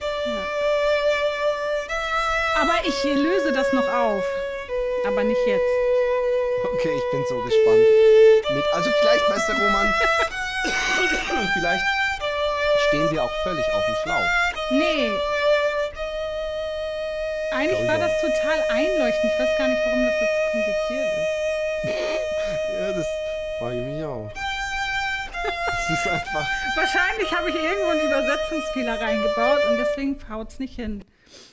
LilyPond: \new Staff \with { instrumentName = "violin" } { \time 4/4 \tempo 4 = 64 d''2 e''4 cis''4~ | cis''4 b'2. | a'4 d''4 e''4 fis''4 | g''4 d''4 dis''4 f''8 dis''8 |
d''4 dis''2.~ | dis''1~ | dis''2 g''4 f''4 | g''4 dis''2 d''4 | }